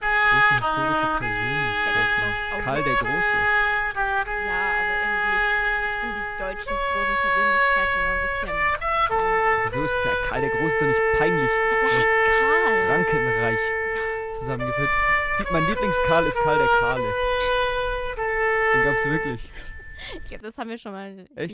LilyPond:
\new Staff \with { instrumentName = "oboe" } { \time 4/4 \tempo 4 = 99 gis'4 dis'4 gis'2~ | gis'8 cis''8 gis'4. g'8 gis'4~ | gis'2. cis''4~ | cis''2 d''8 e''8 a'4 |
b'4 a'2.~ | a'1 | d''4. cis''8 b'4 ais'4 | b'2 a'2 | }